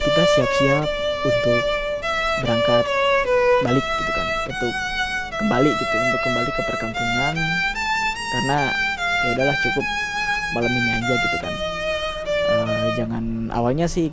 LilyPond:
\new Staff \with { instrumentName = "violin" } { \time 4/4 \tempo 4 = 147 d''4 cis''4 d''2~ | d''4 e''4 d''4 cis''4 | b'4 e''2 fis''4~ | fis''4 e''2.~ |
e''4 f''4 g''4 a''4 | ais''4 g''4 f''4 g''4 | gis''2 g''4 f''4 | dis''2 d''4 dis''4 | }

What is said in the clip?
kita siap-siap untuk berangkat balik gitu kan untuk kembali gitu untuk kembali ke perkampungan. Karena ya udahlah cukup malam ini aja gitu kan. Uh, jangan awalnya sih